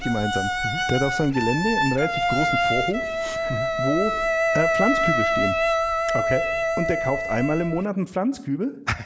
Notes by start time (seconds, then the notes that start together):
0.00 F#5
1.33 A5
1.97 F5
2.93 E5